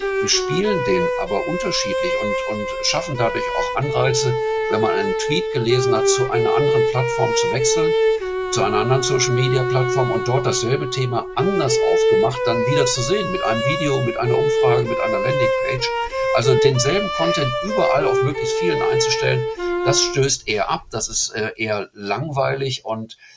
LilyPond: \new Staff \with { instrumentName = "violin" } { \time 4/4 \tempo 4 = 95 g'8 fis'8 b'4 c''2~ | c''4 b'4 a'2~ | a'4 g'4 a'4 ais'4 | a'4 fis'2.~ |
fis'2 g'8 a'4 b'8~ | b'8 cis''2 a'4 c''8~ | c''4 ais'8 c''8 a'8 d''4. | c''8 g'8 a'2 f'4 | }